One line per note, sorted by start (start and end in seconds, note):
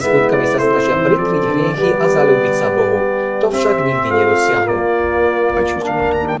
0.00 0.58 G#3
0.00 0.59 B3
0.00 1.17 E4
0.00 0.29 E5
0.31 0.58 D5
0.58 0.87 A3
0.58 1.76 C4
0.58 1.17 C5
0.89 1.17 E3
1.17 1.46 F3
1.17 1.76 A4
1.17 3.50 D5
1.46 1.75 D3
1.76 3.51 G3
1.76 3.51 B3
1.76 4.07 G4
3.51 4.09 C4
3.51 4.63 C4
3.51 4.10 E5
4.07 4.67 A3
4.07 5.82 F4
4.07 4.67 F5
4.63 5.80 A#3
4.63 6.37 A#3
4.63 5.84 D5
5.82 6.37 D4
5.82 6.37 A#4
5.82 6.12 F5
6.12 6.26 A#5
6.28 6.37 G5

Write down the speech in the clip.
skutkami sa snažia prikryť hriechy a zalúbiť sa Bohu. To však nikdy nedosiahnu. I choose to run toward